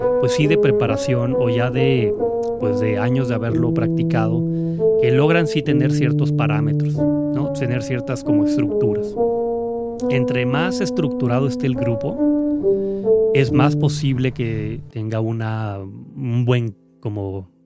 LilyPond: \new Staff \with { instrumentName = "tuba" } { \time 4/4 \tempo 4 = 138 b4 gis4 cis'4 b4 | ais8 gis8 ais4 b2 | e2. a4~ | a4 d2. |
d'4 cis'2 d'4 | gis4 ais2 b4~ | b2. cis'4 | d'4 g4 a4 d4 | }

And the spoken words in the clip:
pues sí, de preparación o ya de, pues de años de haberlo practicado, que logran sí tener ciertos parámetros, ¿no? Tener ciertas como estructuras. Entre más estructurado esté el grupo, es más posible que tenga una, un buen como